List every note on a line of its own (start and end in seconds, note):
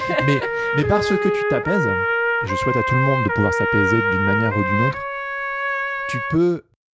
0.00 0.41 C5
0.41 0.82 A#4
0.82 1.64 G#4
1.64 2.46 A#4
2.47 3.28 C5
3.28 4.51 A#4
4.51 4.92 C5
4.92 6.36 C#5